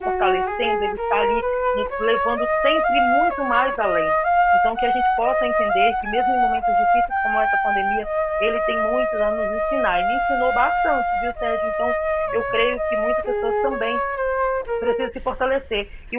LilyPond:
\new Staff \with { instrumentName = "flute" } { \time 4/4 \tempo 4 = 127 fis'4 gis'4 ais'4 b'4 | cis''4 dis''4 f''4 cis''4 | dis''4 f''4 fis''4 dis''4 | f''8 fis''16 gis''16 fis''4 f''4 g''4~ |
g''4 dis''2.~ | dis''4 f''2. | dis''2 cis''4 dis''4 | gis'4 cis''4 c''4 ais'4 | }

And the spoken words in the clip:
fortalecendo, Ele está ali nos levando sempre muito mais além. Então, que a gente possa entender que, mesmo em momentos difíceis como essa pandemia, ele tem muito a nos ensinar. Ele ensinou bastante, viu, Sérgio? Então, uhum. eu creio que muitas pessoas também precisam se fortalecer. E